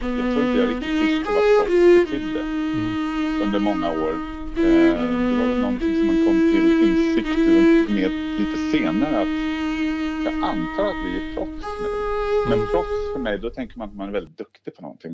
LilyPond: \new Staff \with { instrumentName = "viola" } { \time 4/4 \tempo 4 = 145 b2 dis'4 gis'4 | f'4 dis'2.~ | dis'2. e'4 | b2 e'2~ |
e'4. dis'16 e'4~ e'16 dis'4~ | dis'1~ | dis'1 | gis'1 | }